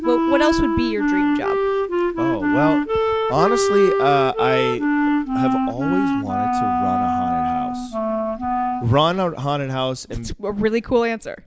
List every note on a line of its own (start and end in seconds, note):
0.00 0.96 E4
0.96 1.41 D4
1.41 1.88 G4
1.88 2.12 F4
2.13 2.37 E4
2.38 2.86 D4
2.86 3.34 A4
3.35 4.31 G4
4.33 4.77 A4
4.77 5.24 D4
5.24 5.72 C4
5.76 6.24 C#4
6.24 7.90 B3
7.90 8.37 A3
8.37 8.85 B3